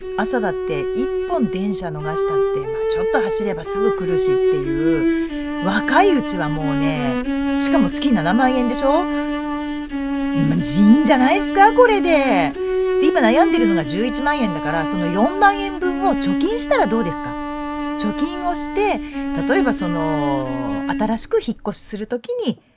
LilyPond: \new Staff \with { instrumentName = "viola" } { \time 4/4 \tempo 4 = 91 fis'2. g'4 | a'4. g'8 fis'4 e'4 | d'2 cis'8 b8 cis'4 | d'2. cis'4 |
d'2 cis'4 fis'4 | e'4 d'2. | cis'4 d'2.~ | d'4 cis'4 d'4 cis'4 | }